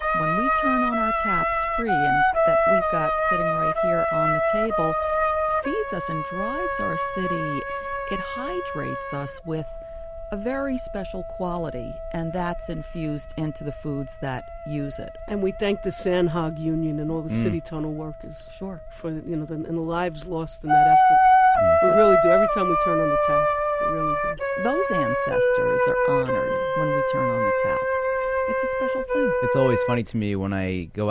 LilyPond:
\new Staff \with { instrumentName = "flute" } { \time 4/4 \tempo 4 = 64 dis''4 e''4 fis''8 e''8 dis''4 | e''4 dis''4 cis''2~ | cis''2 e''2~ | e''1~ |
e''1~ | e''2 fis''4 e''4 | d''2 cis''4 b'4 | c''2. b'4 | }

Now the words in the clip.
when we turn on our taps free and that we've got sitting right here on the table feeds us and drives our city. It hydrates us with a very special quality, and that's infused into the foods that use it. And we thank the Sandhog Union and all the mm. city tunnel workers Sure. for you know the, and the lives lost in that effort. Mm. We really do. Every time we turn on the tap, we really do. Those ancestors are honored Yeah. when we turn on the tap. It's a special thing. It's always funny to me when I go